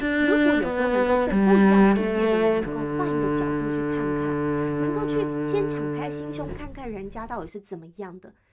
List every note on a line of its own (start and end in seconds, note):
0.00 0.63 D4
0.63 1.29 B3
1.31 1.96 G3
1.96 2.62 A3
2.65 6.48 D3